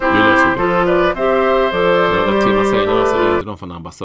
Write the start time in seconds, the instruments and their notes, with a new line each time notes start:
0.00 bassoon C4, clarinet E4, oboe G4, flute C5
0.56 bassoon F3, clarinet F4, oboe A4
0.86 oboe B4, flute D5
1.14 bassoon C4, clarinet G4, oboe C5, flute E5
1.72 bassoon F3, clarinet A4, flute D5
2.24 bassoon G3, clarinet G4
2.85 bassoon A3, oboe B4
3.14 clarinet F4